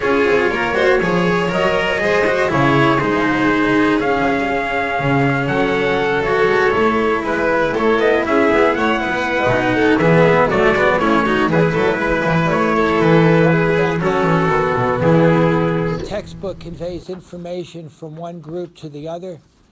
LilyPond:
<<
  \new Staff \with { instrumentName = "trumpet" } { \time 4/4 \tempo 4 = 120 cis''2. dis''4~ | dis''4 cis''4 c''2 | f''2. fis''4~ | fis''8 cis''2 b'4 cis''8 |
dis''8 e''4 fis''2~ fis''8 | e''4 d''4 cis''4 b'4~ | b'4 cis''4 b'2 | a'2 gis'2 | }
  \new Staff \with { instrumentName = "violin" } { \time 4/4 gis'4 ais'8 c''8 cis''2 | c''4 gis'2.~ | gis'2. a'4~ | a'2~ a'8 b'4 a'8~ |
a'8 gis'4 cis''8 b'4. a'8 | gis'4 fis'4 e'8 fis'8 gis'8 a'8 | b'4. a'4. gis'4 | fis'2 e'2 | }
  \new Staff \with { instrumentName = "cello" } { \time 4/4 f'4. fis'8 gis'4 ais'4 | gis'8 fis'8 e'4 dis'2 | cis'1~ | cis'8 fis'4 e'2~ e'8~ |
e'2. dis'4 | b4 a8 b8 cis'8 dis'8 e'4~ | e'1 | cis'4 b2. | }
  \new Staff \with { instrumentName = "double bass" } { \time 4/4 cis'8 c'8 ais4 f4 fis4 | gis4 cis4 gis2 | cis'2 cis4 fis4~ | fis4 gis8 a4 gis4 a8 |
b8 cis'8 b8 a8 b4 b,4 | e4 fis8 gis8 a4 e8 fis8 | gis8 e8 a4 e2 | fis8 e8 dis8 b,8 e2 | }
>>